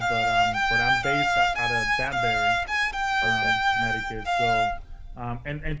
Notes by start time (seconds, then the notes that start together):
0.00 F5
0.53 G5
1.03 F5
1.55 G#5
2.12 F5
2.67 G#5
2.92 G5
4.25 F5